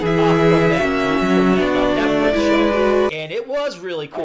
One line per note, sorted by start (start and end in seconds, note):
0.00 0.78 E3
0.00 0.81 E4
0.00 0.77 G#4
0.00 1.58 E5
0.77 1.20 A#3
0.77 1.56 C#4
0.77 2.31 F#4
1.21 1.58 F#3
1.56 1.96 B3
1.56 2.33 D4
1.56 3.09 D5
1.96 2.34 A3
2.33 3.09 G#3
2.33 2.71 E4
2.33 3.09 B4
2.73 3.09 F#4